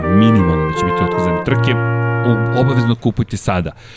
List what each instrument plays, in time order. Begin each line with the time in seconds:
0.00 tuba D#3, trombone G4, horn A#4, trumpet D5
0.38 trumpet C5
0.72 tuba F3, trombone F4, horn A4
1.11 trombone D#4
1.46 tuba A#2, trombone C#4, horn F4, trumpet A#4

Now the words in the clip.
minimalne da će biti otkazane trke, obavezno kupujte sada.